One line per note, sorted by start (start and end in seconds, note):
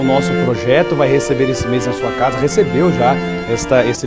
0.00 0.51 F3
0.00 0.26 C4
0.00 0.52 A4
0.00 0.50 F5
0.26 1.75 F4
0.51 1.50 A#3
0.51 1.48 A#4
0.51 2.00 D5
1.48 1.98 B3
1.48 2.47 G4
1.75 1.99 D4
1.98 2.48 C4
1.98 3.48 C4
1.98 2.46 E5
2.46 3.47 F3
2.46 3.46 A4
2.46 3.70 F5
3.46 3.95 A#3
3.46 3.95 D4
3.46 3.95 A#4
3.73 3.95 G5